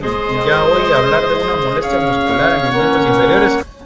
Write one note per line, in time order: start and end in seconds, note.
0.01 1.83 G#3
0.01 2.73 G#4
0.01 1.81 C5
0.01 1.82 D#5
1.81 2.72 C#4
1.81 3.63 C#5
1.81 2.70 F5
2.70 3.63 A#3
2.70 3.63 C#4
2.70 3.61 F#5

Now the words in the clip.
Y, ya hoy hablar de una molestia muscular en los miembros inferiores,